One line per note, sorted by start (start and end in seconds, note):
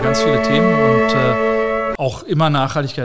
0.00 1.94 A3
0.00 1.94 A4
0.00 1.95 C#5
0.00 1.95 E5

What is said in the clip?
ganz viele Themen und äh, auch immer Nachhaltigkeit.